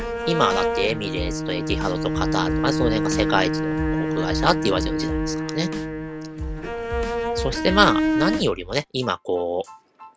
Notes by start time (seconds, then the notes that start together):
0.00 A#3
0.89 D#3
6.64 A#3
7.53 D#4